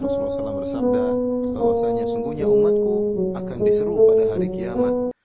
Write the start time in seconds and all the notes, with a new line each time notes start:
0.00 C#4
0.79 B3
1.59 A#3
2.39 G#3
3.15 F#3
3.58 G#3
3.95 A3
4.35 F#3
4.74 B3